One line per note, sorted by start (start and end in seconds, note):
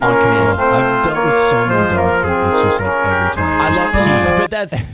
0.01 0.55 A#3
0.01 0.55 C#4
0.01 3.09 F4
0.01 0.57 A#4
0.55 1.12 A3
0.55 1.11 C4
0.55 1.13 C5
1.12 1.68 A#3
1.12 1.66 A#3
1.12 1.69 C#5
1.66 2.50 F3
1.66 1.94 G#3
1.66 1.97 C5
1.94 2.22 A#3
1.94 2.23 A#4
2.23 2.81 C4
2.23 2.78 G#4
2.51 2.79 D#3
2.78 3.35 C#3
2.78 3.36 C#4
2.78 3.34 A#4
3.09 3.35 G4
3.35 3.91 G#3
3.35 3.92 D#4
3.35 4.46 G#4
3.35 3.92 C5
3.91 4.19 G3
3.91 4.46 F4
3.91 4.46 D5
4.21 4.46 F3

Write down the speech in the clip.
On command. Oh, I've dealt with so many dogs that it's just like every time. I love, pee. but that's,